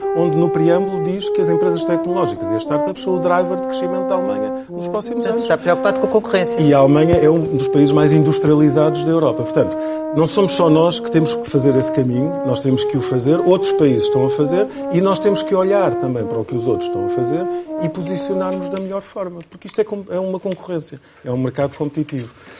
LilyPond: \new Staff \with { instrumentName = "horn" } { \time 4/4 \tempo 4 = 102 g'2 gis'4 e'8 f'8 | e'8 d'8 c'2. | f8 ais4 c'4 ais4 f'8~ | f'8 g'2 f'4 dis'8~ |
dis'4. cis'4 ais4 dis'8~ | dis'8 cis'4 gis'8 fis'8 f'8 g'8 gis'8~ | gis'8 c'8 cis'8 dis'4 f'4 ais8 | f'2 dis'8 cis'4. | }